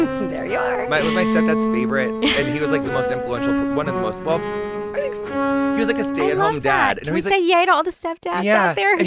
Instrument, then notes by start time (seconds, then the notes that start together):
double bass
0.00 C4
0.49 B3
0.98 A3
2.40 D4
2.61 C#4
2.87 B3
3.35 C#4
3.83 F#3
4.32 G#3
5.28 C#4